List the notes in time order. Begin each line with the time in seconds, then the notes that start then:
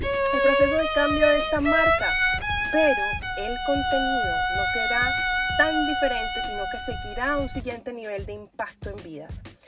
0.02 C#5
0.78 D#5
1.65 E5
2.00 F#5
2.41 G#5
3.21 F#5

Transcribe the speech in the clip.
el proceso de cambio de esta marca. Pero el contenido no será tan diferente, sino que seguirá un siguiente nivel de impacto en vidas.